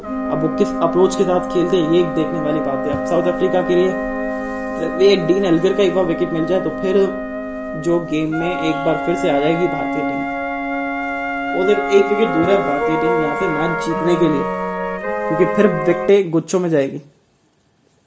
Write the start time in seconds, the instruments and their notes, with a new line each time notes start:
0.00 bassoon G#3, saxophone C4, flute G#4, trumpet D#5
8.31 saxophone C#4, bassoon C#4, trumpet F5
11.66 saxophone G#4, flute C#5
12.21 bassoon C4
12.78 bassoon A#3, saxophone A#4
13.34 bassoon G#3
13.89 bassoon F#3, trumpet D#5
14.99 bassoon G#3, saxophone G#4, flute C5
15.58 saxophone F#4